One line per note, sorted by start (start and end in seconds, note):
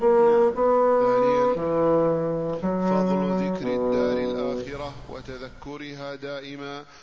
0.00 0.52 A#3
0.55 1.55 B3
1.55 2.59 E3
2.61 3.60 F#3
3.60 4.63 B2